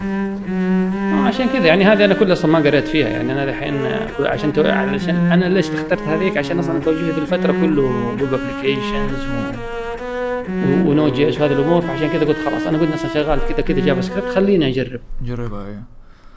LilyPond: \new Staff \with { instrumentName = "cello" } { \time 4/4 \tempo 4 = 132 g4 fis4 g4 c'4 | d'4 dis'2. | a4 ais8 gis8 g4 f4 | dis4 gis4 cis4 cis'4 |
fis4 gis4 cis'4 gis4 | cis'4 ais4 b4 fis4 | b,4 b4 e'4 dis'4 | e'4 ais4 fis4 b4 | }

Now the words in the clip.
آه عشان كذا يعني هذه أنا كلها أصلا ما قريت فيها يعني أنا الحين عشان تو... علشان أنا ليش اخترت هذيك؟ عشان أصلا توجهي ذي الفترة كله web applications و... و- و Node JS وهذه الأمور فعشان كذا قلت خلاص أنا قلت أصلا شغال كذا كذا JavaScript خليني أجرب. جربها إيه.